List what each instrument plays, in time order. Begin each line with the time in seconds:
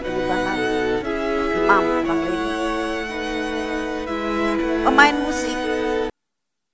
0.00 cello B2, viola D#4, violin B4 F#5
0.55 violin A4
1.00 cello C#4, viola E4, violin G#4 E5
1.53 cello B3
2.03 cello A3, violin C#5 F#5
3.08 viola D#4, violin B4
4.06 cello G#3, viola E4, violin E5
4.59 cello A3, violin F#5
5.09 cello B3, viola D#4
5.61 violin A4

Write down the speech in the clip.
penyembahan, ya, imam orang Lewi, ya. pemain musik